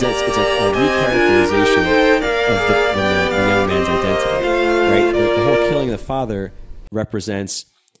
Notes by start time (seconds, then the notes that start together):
0.00 A#3 G4 D5 A#5
0.73 C4 D#5 G#5
1.12 D4 F4 A#4
1.48 D#4 G4 G5
1.83 A4 C5
2.20 A#3 A#4 D5 F5
2.56 G#4
2.93 B3 G4 G5
3.30 F5
3.68 C4 C5 D#5
4.04 A#3
4.39 A3 F4 F5
5.12 A#3 A#4 D5